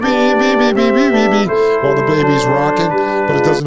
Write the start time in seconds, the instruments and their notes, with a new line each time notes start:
0.00 tuba B3, trombone D4, horn G4, trumpet D5
0.74 tuba C4, trombone C4, trumpet E5
1.09 tuba B3, trombone D4
1.45 tuba A3, trombone E4, horn A4, trumpet C5
1.81 tuba G3
2.20 tuba F#3, trombone D4
2.90 tuba G3, horn G4, trumpet B4
3.28 tuba G#3, horn F4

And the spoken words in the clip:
beep, beep, beep, beep, beep, beep, beep, while the baby's rocking, but it doesn't